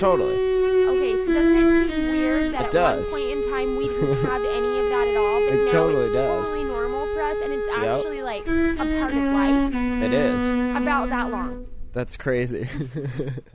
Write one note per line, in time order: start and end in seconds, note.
0.00 1.26 F#4
1.26 1.89 E4
1.89 2.52 D#4
2.55 8.45 G#4
8.46 8.76 E4
8.76 9.08 D#4
9.10 9.71 C#4
9.71 11.63 B3